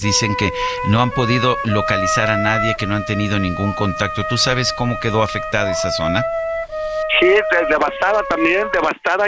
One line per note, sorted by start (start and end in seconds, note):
0.02 1.10 B4
1.10 1.66 C#5
1.67 2.21 D#5
2.21 2.76 E5
2.77 5.55 D#5
5.55 6.66 E5
6.68 7.79 D#5
7.80 8.88 C#5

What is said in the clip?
Dicen que no han podido localizar a nadie, que no han tenido ningún contacto. ¿Tú sabes cómo quedó afectada esa zona? Sí, devastada también, devastada.